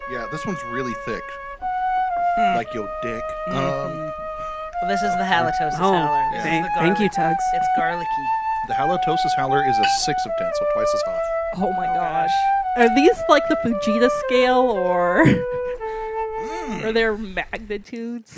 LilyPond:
\new Staff \with { instrumentName = "flute" } { \time 4/4 \tempo 4 = 114 cis''2. fis''4 | f''4 dis''2.~ | dis''4 f''4 fis''4 a''4 | gis''4. g''8 fis''4 a''4~ |
a''8 g''8 fis''4 g''4 fis''8 e''8 | d''4 e''4 fis''4 g''4 | fis''4 e''4 d''4 c''8 b'8 | c''4 b'4 a'2 | }